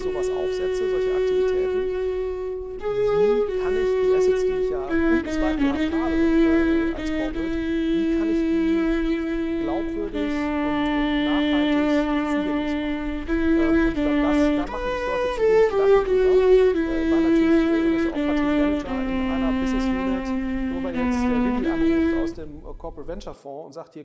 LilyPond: \new Staff \with { instrumentName = "viola" } { \time 4/4 \tempo 4 = 86 fis'1 | gis'4 fis'2 e'8 dis'8 | cis'16 dis'16 e'4. dis'8 e'4.~ | e'2~ e'8 d'4.~ |
d'2. e'4 | d'4 b'4 a'8 g'8 fis'4 | e'2 d'4 c'4~ | c'2 b4 e'4 | }